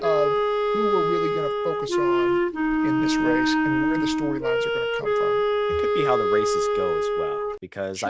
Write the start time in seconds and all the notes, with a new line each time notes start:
0.00 G#4
1.88 F4
2.52 D#4
4.40 A#4
5.02 G#4